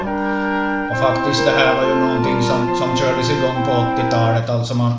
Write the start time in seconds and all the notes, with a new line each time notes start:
0.00 G3 D4 A#4 G5
0.91 C4 E4 C5
1.36 A#3
1.79 A3 F4 A5
2.21 G3 A#4
2.66 F3 C5
3.51 C4 E4 G5
3.96 A#4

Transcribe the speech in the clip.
Och, Och faktiskt det här var ju någonting som, som kördes igång på 80-talet, alltså man,